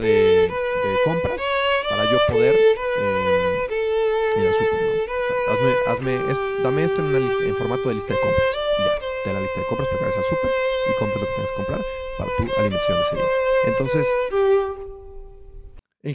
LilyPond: \new Staff \with { instrumentName = "violin" } { \time 4/4 \tempo 4 = 130 a'4 b'2 cis''4 | d''4 a'4 b'2 | a'2. b'4~ | b'4 g'2.~ |
g'4. c''4 d''4 c''8~ | c''1~ | c''2~ c''8 b'8 c''8 d''8~ | d''8 c''4. b'4 g'4 | }